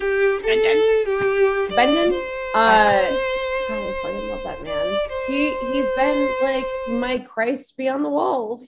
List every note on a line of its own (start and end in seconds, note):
0.00 0.39 G4
0.43 1.05 A4
1.05 1.68 G4
1.70 2.10 D5
2.10 4.63 C5
4.66 5.08 D5
5.08 7.17 C5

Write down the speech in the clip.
Benjamin. Benjen. Uh, God, I fucking love that man. He he's been like my Christ be on the wall.